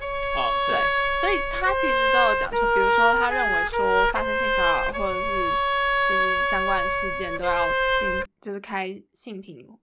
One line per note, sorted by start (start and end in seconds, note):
0.00 1.64 C#5
1.65 2.47 C5
2.51 3.29 A#4
3.29 3.70 G#4
3.72 4.13 A#4
4.14 4.92 C5
4.92 7.39 C#5
7.42 8.24 C5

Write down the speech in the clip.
哦，对，对，所以他其实都有讲说，比如说他认为说发生性骚扰或者是就是相关的事件都要进，就是开性平